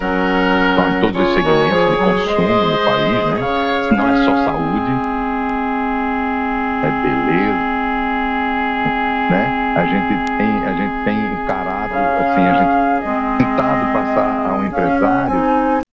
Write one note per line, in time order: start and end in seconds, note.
0.00 1.11 F#3
0.00 1.13 C#4
0.00 1.13 A#4
0.00 1.12 F#5
1.13 1.42 C#3
1.13 1.41 F4
1.13 2.26 C#5
1.13 2.27 G#5
1.42 1.68 D#3
1.42 1.69 F#4
1.68 1.97 F3
1.68 3.95 G#4
1.98 2.25 F#3
2.25 3.38 G#3
2.25 3.36 C5
2.25 3.40 D#5
3.36 3.96 C#3
3.36 3.92 C#5
3.36 4.53 F5
3.95 4.51 C#4
3.95 4.52 C#4
3.95 15.83 G#4
4.52 11.88 G#3
4.52 11.89 C4
4.52 11.88 D#5
11.88 13.02 C#3
11.88 13.03 C#4
11.88 13.00 F5
13.00 14.70 G#3
13.00 14.72 C4
13.00 14.70 D#5
14.70 15.26 C#4
14.70 15.28 C#4
14.70 15.00 F5
15.02 15.25 F#5
15.25 15.83 C4
15.25 15.83 D#4
15.25 15.82 G#5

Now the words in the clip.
estão em todos os segmentos de consumo no país, né? Não é só saúde, é beleza, né? A gente tem, a gente tem encarado, assim, a gente tentado passar a um empresário